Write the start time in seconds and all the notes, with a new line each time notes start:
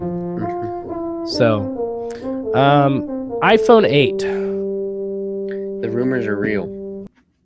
0.00 F3
0.41 F4
0.88 E4
1.34 D4
1.55 C4
1.75 A#3
2.22 C4
2.43 A3
2.64 D4
3.07 C4
3.29 A#3
3.52 A3
3.97 G3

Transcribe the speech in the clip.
hmm So, um, iPhone 8, The rumors are real.